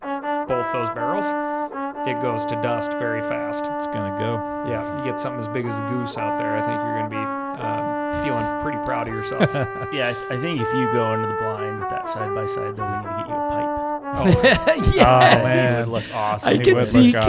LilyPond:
\new Staff \with { instrumentName = "trombone" } { \time 4/4 \tempo 4 = 122 cis'8 d'8 e'4 d'4. cis'8 | d'1~ | d'2.~ d'8 cis'8~ | cis'8 d'2 cis'4 d'8~ |
d'2~ d'8 g'4.~ | g'4. a'2 g'8 | fis'8 e'16 fis'16 g'4 fis'8 e'8 d'4~ | d'8 cis'8 b8 e'8 g'8 cis'8 dis'4 | }